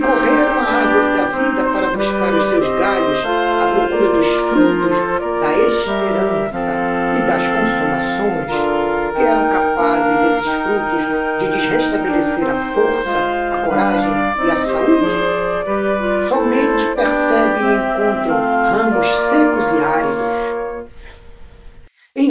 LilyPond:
<<
  \new Staff \with { instrumentName = "flute" } { \time 4/4 \tempo 4 = 92 c''4 d''4 c''4 d''4 | dis''4 f''4 d''4 c''4 | d''4 e''4 f''2~ | f''2 g''4 f''4 |
g''1 | f''2 dis''4 d''4~ | d''4 c''4 d''4 e''4 | f''4 d''4 cis''2 | }
  \new Staff \with { instrumentName = "oboe" } { \time 4/4 g'2~ g'8 c''8 b'4 | c''2~ c''8 ais'4 a'8 | ais'2 a'2~ | a'4 ais'2.~ |
ais'2. c''4~ | c''4 b'8 d''4 c''4. | b'4 a'4 g'2 | f'1 | }
  \new Staff \with { instrumentName = "clarinet" } { \time 4/4 dis'4 d'4 dis'4 g'4~ | g'4 f'2.~ | f'4 g'4 c'2~ | c'4 f'4 dis'4 d'4 |
dis'1 | f'4 d'4 dis'8 g'8 gis'4 | g'8 f'8 e'4 d'4 c'4~ | c'4 ais2. | }
  \new Staff \with { instrumentName = "bassoon" } { \time 4/4 c'4 b4 c'4 g4 | c'4 a4 ais4 f4 | ais4 g4 f2~ | f4 d4 dis4 ais4 |
dis'4 dis4 dis'8 d'8 c'8 ais8 | gis4 g4 c'4 f4 | g4 a4 b4 c'4 | a4 ais2. | }
>>